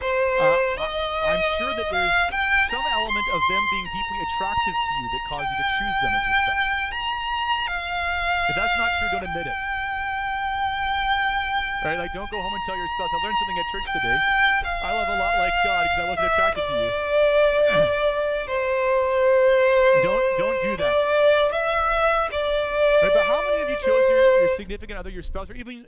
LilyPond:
\new Staff \with { instrumentName = "violin" } { \time 4/4 \tempo 4 = 78 c''4 dis''4. f''8 g''8 ais''8 | c'''4 ais''2 g''4~ | g''4 ais''4 f''2 | g''1 |
ais''2 g''4 f''4~ | f''4 e''8 d''2~ d''8 | c''2. d''4 | e''4 d''2 c''4 | }